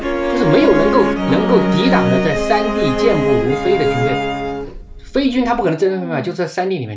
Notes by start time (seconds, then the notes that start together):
0.00 A#3 C#4 F4 C#5
0.61 G#3
1.16 F#3 A#4 D#5
2.30 G#3 C4 G#4
3.48 C#3 G#3 F5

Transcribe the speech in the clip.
就是没有能够能够抵挡的在山地健步如飞的军队。飞军他不可能真正嘛，就在山地里面。